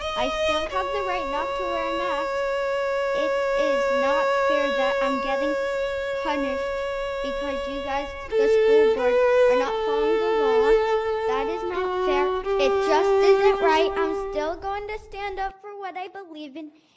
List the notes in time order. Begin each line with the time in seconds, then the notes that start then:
0.00 D#5
0.70 C#5
8.30 A4
8.97 B4
9.65 A4
11.75 F#4
12.43 G4